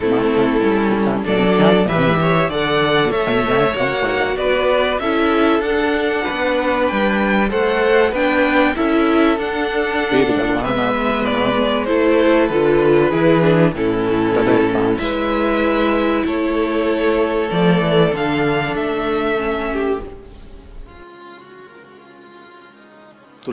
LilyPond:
<<
  \new Staff \with { instrumentName = "violin" } { \time 4/4 \tempo 4 = 96 a'2 d''4 e''4 | fis''4 e''4 fis''4 d''4 | e''4 fis''2 g''4 | fis''4 g''4 e''4 fis''4~ |
fis''4 e''4 d''4 c''4 | b'2 a'2 | e''2 cis''2 | d''4 f''4 e''2 | }
  \new Staff \with { instrumentName = "violin" } { \time 4/4 e'2 a'4 b'8 cis''8 | d''4 cis''2 b'4 | a'2 b'2 | c''4 b'4 a'2~ |
a'4 b'2 a'4~ | a'4 gis'4 e'2 | b'2 a'2~ | a'2.~ a'8 g'8 | }
  \new Staff \with { instrumentName = "viola" } { \time 4/4 c'4 cis'4 d'4 g'4 | a'2 fis'2 | e'4 d'2. | a'4 d'4 e'4 d'4~ |
d'4 b2 e'4 | f'4 e'8 d'8 cis'2 | e'1 | a4 d'2 cis'4 | }
  \new Staff \with { instrumentName = "cello" } { \time 4/4 a4 g4 fis4 e4 | d4 a4 ais4 b4 | cis'4 d'4 b4 g4 | a4 b4 cis'4 d'4~ |
d'4 gis2 a4 | d4 e4 a,2 | gis2 a2 | f8 e8 d4 a2 | }
>>